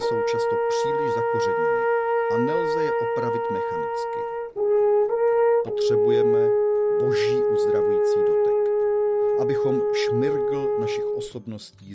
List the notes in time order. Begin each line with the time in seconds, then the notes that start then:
0.00 A#4
4.55 G#4
5.09 A#4
5.66 G#4